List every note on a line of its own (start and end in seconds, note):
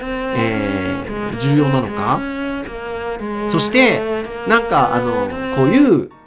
0.00 0.51 C4
0.51 1.04 C#4
1.08 1.33 G#3
1.33 1.57 A#3
1.57 1.83 C4
1.87 2.11 G#3
2.11 2.64 C#4
2.66 3.19 A#3
3.19 3.71 G#3
3.71 4.24 A3
4.24 4.77 A#3
4.79 5.30 B3
5.30 5.83 C4